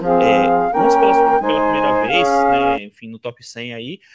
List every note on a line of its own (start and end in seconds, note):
0.00 0.69 F3
0.00 0.70 C4
0.00 0.71 G#4
0.00 0.72 F5
0.70 1.41 A#3
0.70 1.39 C#4
0.70 1.40 A#4
0.70 1.41 G5
1.39 2.09 G#3
1.39 2.08 D#4
1.39 2.08 C5
1.39 2.08 G#5
2.08 2.78 C#4
2.08 2.77 G#4
2.08 2.77 F5